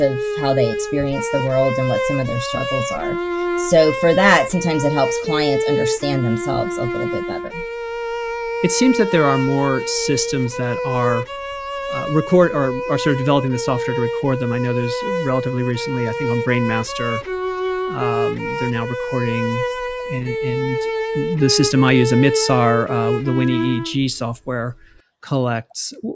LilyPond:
\new Staff \with { instrumentName = "violin" } { \time 4/4 \tempo 4 = 80 gis'4. ais'8 c''4 cis''4 | f'4 c''4 ais'4 a'4 | f'2 ais'2~ | ais'2 b'4 cis''4~ |
cis''8 b'4. ais'4 b'4~ | b'4 ais'4 b'8 cis''8 fis'4 | gis'8 ais'8 b'2 a'4~ | a'8 gis'8 a'4. gis'8 e'4 | }